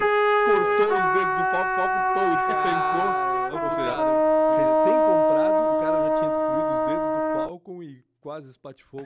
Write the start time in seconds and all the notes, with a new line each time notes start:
0.00 G#4
0.89 F#4
3.53 E4
3.96 D#4